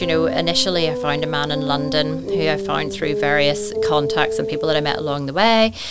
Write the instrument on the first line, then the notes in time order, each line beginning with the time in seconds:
tuba
0.00 C4
0.74 B3
1.48 C4
2.26 G3
3.00 G#3
3.71 A3